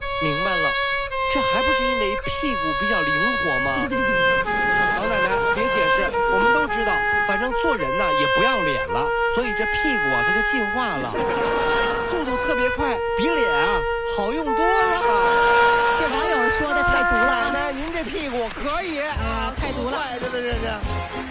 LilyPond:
\new Staff \with { instrumentName = "oboe" } { \time 4/4 \tempo 4 = 108 cis''2 c''2 | cis''2. c''4 | gis'4 c''8 ais'8 c''4 ais'4 | gis'4. ais'8 c''2 |
ais'4 gis'2. | ais'2 b'4 ais'4~ | ais'2 a'4 ais'4~ | ais'4 a'4 f'2 | }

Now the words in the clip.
明白了，这还不是因为屁股比较灵活吗？老奶奶，别解释，我们都知道，反正做人呢也不要脸了，所以这屁股啊它就进化了，速度特别快，比脸啊好用多了。这网友说的太毒了啊！奶奶，您这屁股可以啊，太毒了，这这这这。